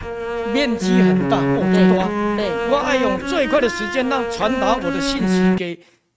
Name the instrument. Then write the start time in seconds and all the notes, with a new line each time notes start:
cello
0.01 A#3
0.81 F#3
1.20 C#3
1.59 F#3
2.02 G#3
2.40 A#3
2.80 C4
3.21 C#4
3.41 D#4
3.60 F4
4.01 A#3
4.42 C4
4.81 C#4
5.19 F#3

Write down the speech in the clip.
面积很大哦，这多。对，我爱用最快的时间让传达我的信息给